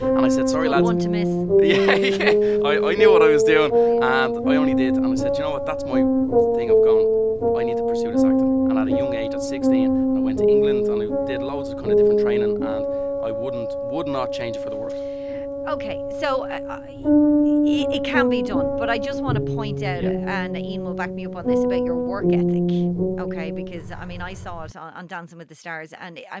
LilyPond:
\new Staff \with { instrumentName = "tuba" } { \time 4/4 \tempo 4 = 81 c'4 f4 g4 gis4 | a4 ais4 c'4 cis'4 | c'8 ais8 a4 ais4 c'4 | cis'4 c'4 gis4 cis'4 |
gis4 cis'2.~ | cis'2. d'4 | cis'8 b8 cis'4 cis4 fis4~ | fis4 b4 f4 fis4 | }